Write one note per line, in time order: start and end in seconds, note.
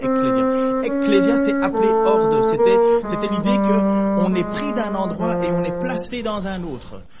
0.00 0.85 C4
0.85 1.72 C#4
1.72 2.56 A3
2.56 3.00 A#3
3.02 3.43 G#3
3.43 4.29 G3
4.29 5.16 G#3
5.18 6.05 F3